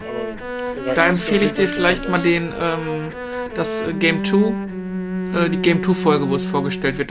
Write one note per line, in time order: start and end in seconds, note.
0.00 0.38 A3
0.39 0.77 B3
0.77 1.16 C#4
1.18 1.54 A3
1.54 1.93 D4
1.95 2.33 C#4
2.33 3.11 A#3
3.12 3.50 B3
3.50 3.89 A3
3.90 4.68 G3
4.68 7.00 F#3